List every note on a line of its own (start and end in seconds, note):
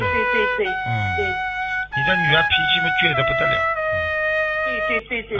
0.00 0.62 B4
0.64 1.89 F#5
1.91 2.51 G#5
2.51 3.13 F#5
3.13 3.75 E5
3.75 4.99 D#5